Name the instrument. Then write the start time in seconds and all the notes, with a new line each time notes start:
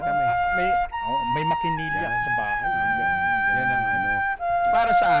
flute
0.00 F5
0.91 A#5
1.76 G#5
2.62 G5
4.38 F5